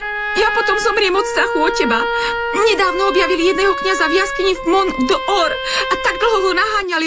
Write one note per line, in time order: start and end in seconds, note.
0.00 1.11 G#4
1.14 2.81 A#4
2.81 3.38 C5
3.38 4.51 C#5
4.53 6.80 C5